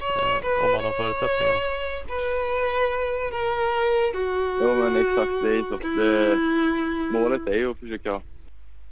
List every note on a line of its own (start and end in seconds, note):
0.00 0.42 C#5
0.42 0.79 B4
0.79 2.04 C#5
2.08 3.31 B4
3.31 4.13 A#4
4.13 5.80 F#4
5.82 7.48 E4